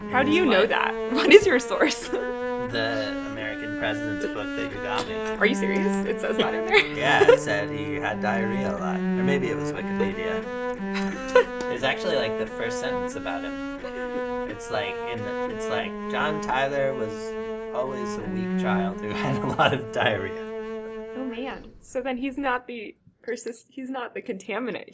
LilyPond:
\new Staff \with { instrumentName = "cello" } { \time 4/4 \tempo 4 = 89 gis4 a4 ais4 b4 | cis'4 d'4. cis'8 b8 a8 | g4 a4 d2 | g4 fis4 d8 g8 a8 b8 |
g8 c'8 b8 a4 b4 cis'8~ | cis'8 b4 ais4 b8 a8 gis8~ | gis8 a2 gis8 fis4 | gis4 a2. | }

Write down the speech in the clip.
How do his you know that? What is your source? The American President's book that you got me. Are you serious? It says that in there. Yeah, it said he had diarrhea a lot. Or maybe it was Wikipedia. It's actually like the first sentence about him. It's like in the it's like John Tyler was always a weak child who had a lot of diarrhea. Oh man. So then he's not the persist he's not the contaminant.